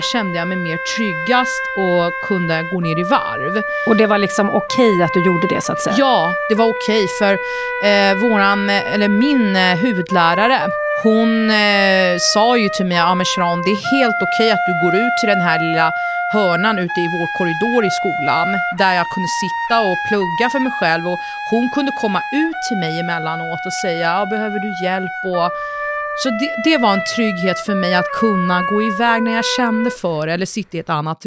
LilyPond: \new Staff \with { instrumentName = "trumpet" } { \time 4/4 \tempo 4 = 64 c''2. d''4~ | d''4 c''4 d''4 b'4~ | b'2~ b'8. c''8 d''8 dis''16~ | dis''4.~ dis''16 c''4 f''4~ f''16~ |
f''2 gis''4 f''4 | ais''4 gis''8 ais''8 gis''2 | fis''2. d''4 | e''4. d''8 cis''4 b'4 | }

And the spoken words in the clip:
kände jag mig mer tryggast och kunde gå ner i varv. Och det var liksom okej att du gjorde det så att säga? Ja, det var okej för eh, våran, eller min eh, huvudlärare, hon eh, sa ju till mig, ja men Sharon, det är helt okej okay att du går ut till den här lilla hörnan ute i vår korridor i skolan, där jag kunde sitta och plugga för mig själv. Och hon kunde komma ut till mig emellanåt och säga, ja, behöver du hjälp? Och, så det, det var en trygghet för mig att kunna gå iväg när jag kände för eller sitta i ett annat